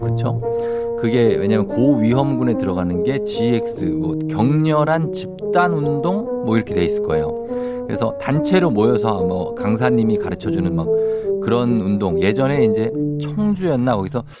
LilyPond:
\new Staff \with { instrumentName = "tuba" } { \time 4/4 \tempo 4 = 144 ais,4 ais2 g4 | d'4 dis'4 c'4 gis4 | ais4 dis2. | fis4 gis4 ais4 b4 |
gis4 ais4 b4 cis'4 | d'4 gis4 ais4 b8 a8 | gis8 fis8 e4 a4 g4 | fis4 g4 a4 d4 | }